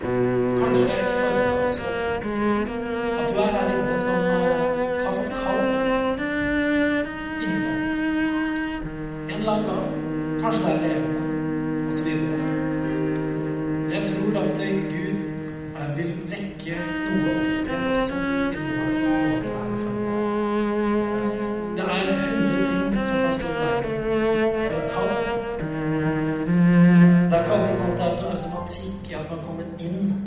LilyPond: \new Staff \with { instrumentName = "cello" } { \time 4/4 \tempo 4 = 68 b,4 b4 ais8 gis8 ais4 | b2 c'4 d'4 | dis'2 dis2~ | dis1~ |
dis2. dis'4 | c'8 cis'8 dis'4 gis2~ | gis4 cis'4 c'8 ais8 a4 | ais4 dis4 f4 ais,4 | }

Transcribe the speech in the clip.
Kanskje i formiddag også. At du er her inne som uh, har fått kall inni deg. En annen gang Kanskje det er levende, osv. Men jeg tror at Gud eh, vil vekke noe opp igjen også i noe, noe av dere her formiddag. Det er hundre ting som kan stå i veien for et kall. Det er ikke alltid sånn at det er noen automatikk i at man kommer inn